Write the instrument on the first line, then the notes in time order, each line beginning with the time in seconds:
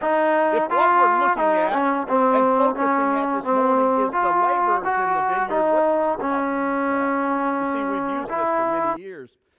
trombone
0.01 D#4
0.70 F4
1.37 D#4
1.72 C#4
2.08 C4
2.75 C#4
3.43 C4
4.12 F4
4.84 F#4
5.49 D#4
6.21 C#4
8.29 E4